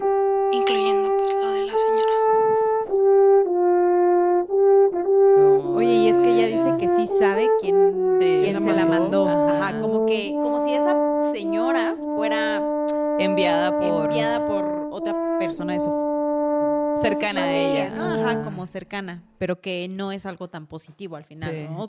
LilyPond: \new Staff \with { instrumentName = "horn" } { \time 4/4 \tempo 4 = 104 g'2. a'4~ | a'4 g'4 f'4.~ f'16 g'16~ | g'8 f'16 g'4 f'4. e'8 f'16~ | f'16 g'8 a'8 g'8 fis'4 e'4 d'16~ |
d'8. a4 d'2 e'16~ | e'8. d'2.~ d'16~ | d'2 e'4 d'4~ | d'2 cis'4 a4 | }